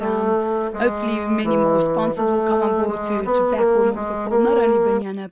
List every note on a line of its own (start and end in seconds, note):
0.00 0.71 A3
0.73 1.43 G#3
1.43 2.14 E3
2.16 2.87 A3
2.87 3.23 G#3
3.24 3.56 B3
3.56 3.92 A#3
3.95 4.29 G#3
4.29 5.01 A#3